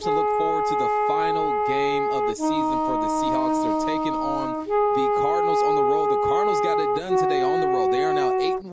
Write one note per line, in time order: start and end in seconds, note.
0.00 2.34 G#4
2.34 4.66 D#4
4.66 7.00 G#4
7.03 8.59 F#4